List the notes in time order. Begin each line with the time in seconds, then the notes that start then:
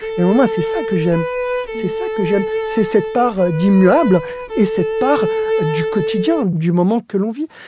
0.00 A4
1.12 B4
1.66 A4
3.38 B4
4.48 A4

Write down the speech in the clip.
Et moi, c'est ça que j'aime. C'est ça que j'aime. C'est cette part d'immuable et cette part du quotidien, du moment que l'on vit.